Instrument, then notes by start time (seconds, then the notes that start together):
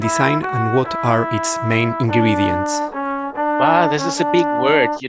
trombone
0.00 E4
0.42 F#4
0.84 E4
2.08 D4
2.92 C#4
3.36 D4
3.96 C#4
4.16 D4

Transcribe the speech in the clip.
design and what are its main ingredients? Wow, this is a big word. You